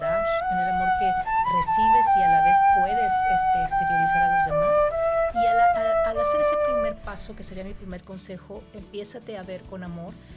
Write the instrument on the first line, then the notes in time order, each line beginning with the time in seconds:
flute
0.00 E5
0.41 F#5
1.25 A5
1.44 B5
1.66 A5
2.06 G5
2.86 F#5
3.70 G5
4.49 D5
4.90 E5
5.34 F5
5.73 E5
6.14 D5